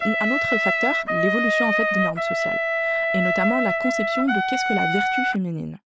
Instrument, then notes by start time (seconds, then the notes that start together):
trumpet
0.00 E5
1.07 D#5
2.16 E5
4.27 F#5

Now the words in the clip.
Un autre facteur, l'évolution en fait des normes sociales et notamment la conception de qu'est-ce que la vertu féminine.